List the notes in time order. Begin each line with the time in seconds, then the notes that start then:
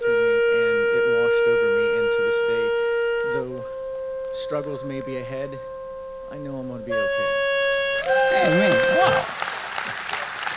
0.00 A#4
3.45 C5
6.88 C#5
8.05 C5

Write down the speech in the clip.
to me. And it washed over me. And to this day, though struggles may be ahead, I know I'm going to be okay. Amen. Wow.